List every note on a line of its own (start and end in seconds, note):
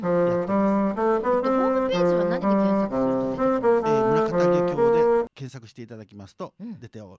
0.02 0.47 F3
0.47 0.95 G3
0.95 1.19 A3
1.22 1.42 B3
1.42 1.90 C4
1.92 2.40 F3
2.41 2.89 G3
2.89 3.36 C3
3.36 3.60 C4
3.62 3.81 A#3
3.81 4.29 A3
4.31 4.75 F3
4.75 5.23 A#3